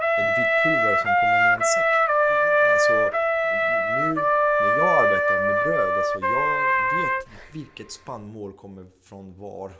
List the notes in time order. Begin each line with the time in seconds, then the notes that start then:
0.00 E5
1.05 F5
1.59 E5
2.07 D5
3.12 E5
4.16 D5
6.22 C5